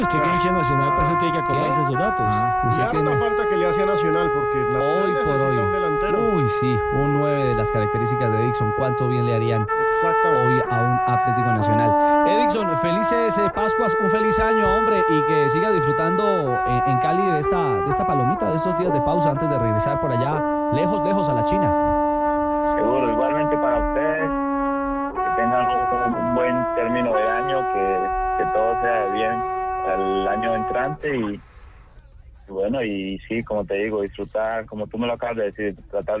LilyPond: \new Staff \with { instrumentName = "trombone" } { \time 4/4 \tempo 4 = 62 f'2 fis'4 gis'4~ | gis'1~ | gis'2 a'4 fis'4 | d'4 e'4 a'2~ |
a'4 fis'4 g'8 fis'8 e'8 d'8 | e'4 d'2.~ | d'4 cis'4 fis'4 e'4 | fis'1 | }